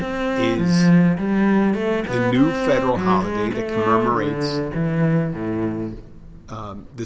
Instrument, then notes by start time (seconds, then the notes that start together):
cello
0.00 C4
0.58 F3
1.17 G3
1.74 A3
2.07 B3
2.35 C4
2.96 F#3
3.21 G#3
3.53 A3
4.12 D3
4.74 E3
5.33 A2